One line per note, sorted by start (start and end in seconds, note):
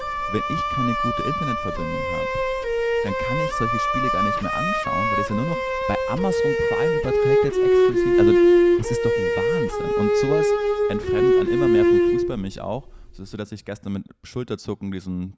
0.00 1.75 D5
1.75 2.63 C5
2.63 3.07 A#4
3.07 3.50 C5
3.50 4.38 D5
4.42 4.83 D#5
4.83 5.27 C#5
5.29 6.17 C5
6.18 7.04 A#4
7.04 7.48 G#4
7.51 7.92 F#4
7.92 8.80 F4
8.84 9.69 A#4
9.69 11.01 G#4
11.03 11.45 F#4
11.45 12.33 F4